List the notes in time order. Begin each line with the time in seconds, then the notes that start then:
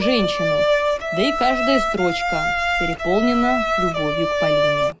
0.00 D5
1.00 E5
1.97 F5
2.99 E5
3.93 D5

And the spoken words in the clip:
женщину, да и каждая строчка переполнена любовью к Полине.